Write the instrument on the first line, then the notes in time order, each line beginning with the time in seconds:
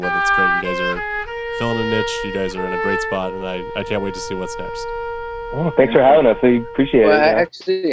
oboe
0.02 G4
0.63 C5
0.95 G#4
1.26 A#4
2.55 A4
3.19 A#4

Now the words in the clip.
with. It's great. You guys are filling a niche. You guys are in a great spot, and I, I can't wait to see what's next. Oh, thanks for having us. We appreciate well, it. I actually